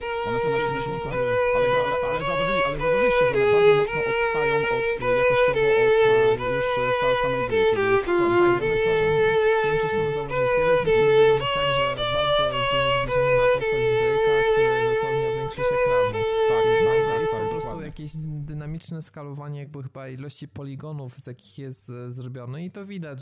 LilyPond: \new Staff \with { instrumentName = "violin" } { \time 4/4 \tempo 4 = 108 ais'2 b'2 | cis''4 b'4 gis'4 ais'4~ | ais'4 b'4 a'4. b'8~ | b'4. a'8 g'8 f'4 a'8~ |
a'2~ a'8 b'4 a'8~ | a'8 cis''4 d''4 cis''4 b'8~ | b'8 a'2.~ a'8 | b'4 a'2. | }